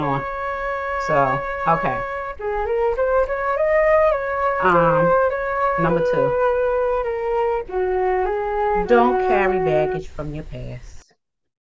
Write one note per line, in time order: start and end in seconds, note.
0.00 2.35 C#5
2.39 2.65 G#4
2.65 2.95 A#4
2.96 3.26 C5
3.27 3.56 C#5
3.56 4.11 D#5
4.11 4.70 C#5
4.73 5.30 C5
5.30 5.88 C#5
5.88 7.03 B4
7.03 7.62 A#4
7.69 8.25 F#4
8.25 8.84 G#4
8.84 10.02 F#4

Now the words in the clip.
on. So okay. Um, number two. Don't carry baggage from your past.